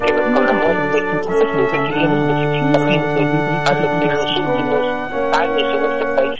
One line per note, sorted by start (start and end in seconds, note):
0.00 0.64 B3
0.00 1.25 D4
0.00 0.33 F#4
0.00 1.26 D5
0.33 0.64 G4
0.64 1.29 F#3
0.64 4.46 A4
1.27 1.92 A3
1.27 1.92 C#4
1.27 1.91 E5
1.91 3.83 D3
1.91 5.10 D4
1.91 6.36 F#5
3.83 4.45 D4
4.45 5.09 B3
4.45 5.09 B4
5.10 6.36 A#3
5.10 6.36 C#4
5.10 6.36 C#5